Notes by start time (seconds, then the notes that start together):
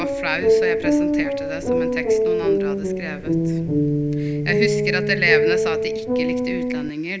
0.00 C#4
0.41 A3
0.83 D4
1.22 C#4
1.65 B3
2.05 A3
2.42 G3
2.82 F#3
3.26 E3
3.68 D3
4.47 G#3
5.26 A3
6.07 B3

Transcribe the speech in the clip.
var flau, så jeg presenterte det som en tekst noen andre hadde skrevet. Jeg husker at elevene sa at de ikke likte utlendinger,